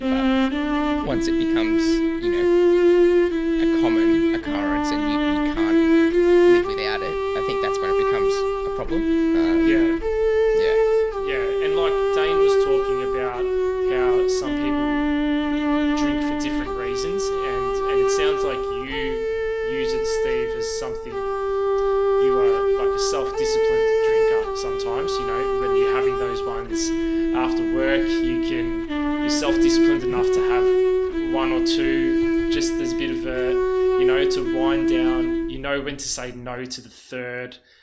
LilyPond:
\new Staff \with { instrumentName = "viola" } { \time 4/4 \tempo 4 = 54 c'8 d'8 e'4 f'4 e'4 | d'4 e'8 f'8 g'2 | e'4 a'4 g'2 | fis'4 d'2 g'4~ |
g'4 a'2 g'4~ | g'4 a'4 g'2 | e'2 d'8 e'8 fis'4 | e'2 fis'4 e'4 | }